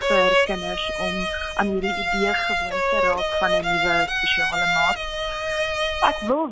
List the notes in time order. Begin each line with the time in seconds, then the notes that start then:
0.01 C#5
0.46 D#5
1.83 F5
2.70 C#5
3.17 D#5
3.62 F5
4.07 F#5
4.52 F5
4.95 D#5